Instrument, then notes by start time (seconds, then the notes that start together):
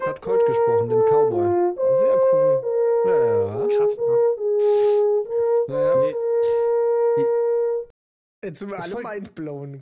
horn
0.00 C5
0.25 A#4
0.88 A4
1.31 F4
1.76 C5
2.62 A#4
3.52 G#4
3.97 A#4
4.37 G#4
5.25 A#4
5.69 C5
6.12 A#4